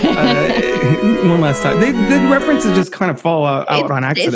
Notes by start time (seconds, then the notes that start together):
0.00 A#3 F#4 C#5 F#5
0.48 B3 B4 D#5
1.00 A#3
1.43 G#3 G#4 E5
1.88 F#3 C#4 A#4 F#5
2.13 E5
2.38 B3 D#4 F#4 D#5
2.63 A#3 C#4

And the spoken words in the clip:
uh, one last time, they, the references just kind of fall out, out on accident.